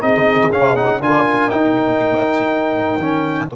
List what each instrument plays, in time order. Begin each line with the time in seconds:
0.00 tuba C4, trombone D#4, horn G#4, trumpet D#5
0.52 trombone C#4, tuba C#4, trumpet F5
0.75 trombone D#4, trumpet F#5
1.01 tuba D4, trombone F4, horn A#4, trumpet G#5
1.50 trombone D#4, tuba D#4, trumpet G5
2.98 tuba D#3, trombone C#4